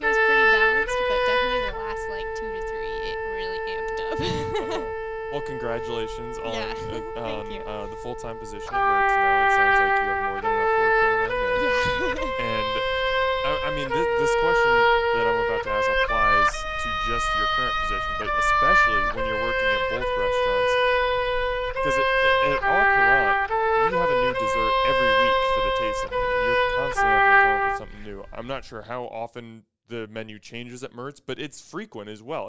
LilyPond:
\new Staff \with { instrumentName = "oboe" } { \time 4/4 \tempo 4 = 69 a'4 b'4 a'2~ | a'1~ | a'2 g'2 | a'4 b'4 c''2 |
ais'2 c''8 d''8 dis''4~ | dis''4 d''4 c''4 b'4~ | b'4 c''4 g'4 a'8 b'8 | c''2 b'4 g'4 | }